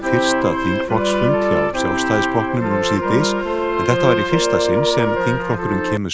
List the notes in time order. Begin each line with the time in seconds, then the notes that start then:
0.00 C3 E4 G4 C5
0.44 C5
0.86 G3 F4 B4 D5
1.32 A4
1.71 C3 E4 G4 C5
2.59 F3 F4 A4
3.00 G3 A#4
3.43 A3 C5
3.89 F3
4.29 A#3 D5
4.74 A#4
5.15 F3 C5
5.57 D#4 A4